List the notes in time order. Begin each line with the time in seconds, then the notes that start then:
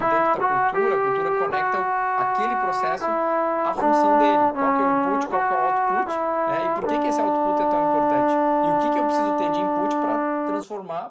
0.00 E4
0.40 F#4
0.74 G4
1.51 F#4
3.00 E4
3.80 D4
4.54 C#4
5.31 F#4
6.06 E4
6.85 D4